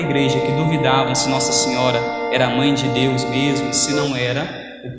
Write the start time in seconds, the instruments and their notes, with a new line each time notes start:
0.00 tuba A#3, trombone D4, horn A#4, trumpet F5
3.89 tuba A3, horn C5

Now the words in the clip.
igreja que duvidavam se Nossa Senhora era mãe de Deus mesmo, se não era, o